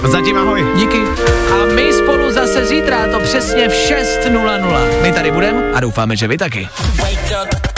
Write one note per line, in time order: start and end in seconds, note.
0.00 1.15 C4
0.00 1.16 D#4
0.00 0.57 G4
0.00 1.16 C5
0.57 1.14 A4
1.15 1.73 A#3
1.15 2.31 F4
1.15 3.46 A#4
1.15 2.32 D5
1.76 2.34 G#3
2.33 3.46 G3
2.33 4.61 D#4
2.33 3.46 D#5
3.46 4.62 A3
3.46 4.62 C5
3.46 5.77 F5
4.61 5.78 A#3
4.61 5.76 D4
4.61 5.20 A#4
5.20 5.78 G#4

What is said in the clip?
Zatím ahoj. Díky. A my spolu zase zítra, to přesně v 6.00. My tady budeme a doufáme, že vy taky.